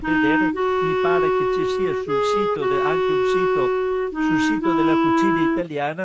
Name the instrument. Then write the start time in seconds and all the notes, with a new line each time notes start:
clarinet
0.02 D#4
0.53 F#4
2.06 G#4
2.59 F#4
4.11 D#4
4.60 E4